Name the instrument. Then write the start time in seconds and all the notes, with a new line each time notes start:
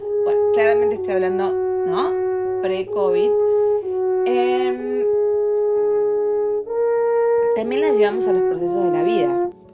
horn
0.00 G#4
0.95 F#4
2.87 G#4
3.81 F#4
4.78 G#4
6.66 A#4
7.64 G#4
8.09 F#4
8.56 F4